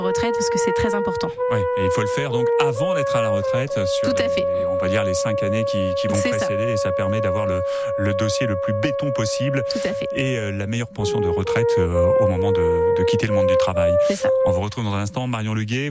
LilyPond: \new Staff \with { instrumentName = "horn" } { \time 4/4 \tempo 4 = 131 ais'2. b'4~ | b'4 ais'4 cis''4. c''8 | cis''1~ | cis''1~ |
cis''1~ | cis''1 | gis'4 ais'4 c''4 ais'4~ | ais'4 c''4 d''4 c''4 | }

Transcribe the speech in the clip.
retraite parce que c'est très important. Oui, et il faut le faire donc avant d'être à la retraite sur Tout à les, fait. les- on va dire les cinq années qui, qui vont ça. précéder et ça permet d'avoir le, le dossier le plus béton possible Tout à fait. et euh, la meilleure pension de retraite euh, au moment de, de quitter le monde du travail. C'est ça. On vous retrouve dans un instant, Marion Leguet,